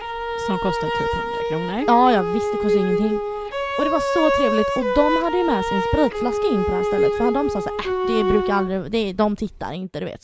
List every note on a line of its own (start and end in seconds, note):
0.00 1.74 A#4
1.79 3.51 G#4
3.51 4.81 C#5
4.81 5.24 B4
5.24 6.11 A#4
6.12 7.84 G#4
7.84 8.71 F#4